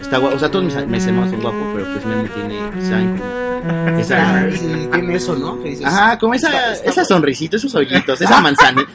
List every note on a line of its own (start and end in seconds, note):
0.00 0.45 C#4
0.48 0.87 C#3
0.87 1.32 F#3
1.35 1.80 G#3
1.80 2.02 C#4
2.02 2.25 B3
2.27 2.50 A#3
2.50 2.72 G#3
2.72 3.17 F#3
3.18 3.62 B3
3.62 4.07 E3
4.07 4.52 F#3
4.54 5.89 B2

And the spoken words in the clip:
Está guapo, o sea, todos mis, mis hermanos son guapos, pero pues Memo tiene, pues, saben, como esa... Ah, sí, tiene eso, ¿no? Que dices, Ajá, como esa, está- está esa sonrisita, esos hoyitos, esa manzana.